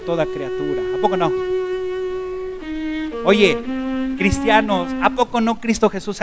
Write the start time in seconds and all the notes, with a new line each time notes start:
0.00 F#4
2.61 D#4
3.12 A#3
3.64 C4
4.17 C#4
4.67 C4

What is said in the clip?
toda criatura. ¿A poco no? Oye, cristianos, ¿a poco no Cristo Jesús